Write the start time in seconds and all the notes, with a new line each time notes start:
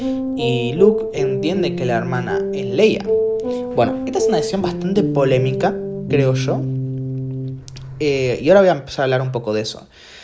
0.00 C4
0.38 A#3
0.76 A3
1.16 G3
1.54 F3
2.28 G3
3.04 A3
3.43 B3
3.81 C4
4.16 A3
4.60 F3
4.94 D3
5.31 G3
6.07 C3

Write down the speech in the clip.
Y Luke entiende que la hermana es Leia. Bueno, esta es una decisión bastante polémica, creo yo. Eh, y ahora voy a empezar a hablar un poco de eso.